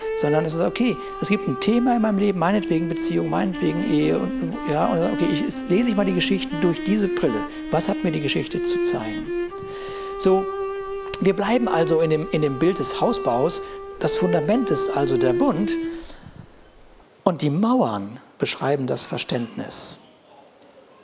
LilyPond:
\new Staff \with { instrumentName = "viola" } { \time 4/4 \tempo 4 = 120 a'4 g'2.~ | g'4 e'2 d'4 | c'4 d'8 c'8 d'4 c'4~ | c'4 d'8 dis'8 f'8 d'8 dis'4~ |
dis'4 f'4 dis'8 f'8 g'4~ | g'2. fis'4 | g'1 | a'4 g'4 f'4 e'4 | }